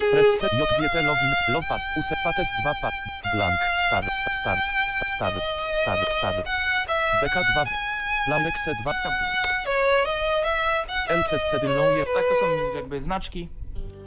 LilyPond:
\new Staff \with { instrumentName = "violin" } { \time 4/4 \tempo 4 = 149 gis'4 dis''4 f''2 | g''1 | f''2 g''2~ | g''4 dis''2. |
fis''4 e''4 fis''4 gis''4~ | gis''2 fis''2 | cis''4 dis''4 e''4 fis''8 e''8 | dis''4 cis''4 b'2 | }